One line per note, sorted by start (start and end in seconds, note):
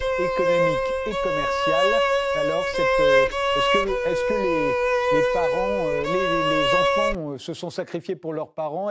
0.00 1.10 C5
1.10 2.73 C#5
2.73 3.28 C5
3.31 3.86 C#5
3.87 6.04 B4
6.04 7.14 C#5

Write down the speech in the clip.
économiques et commerciales. Alors, euh, est que les, les parents, euh, les, enfants euh, se sont sacrifiés pour leurs parents.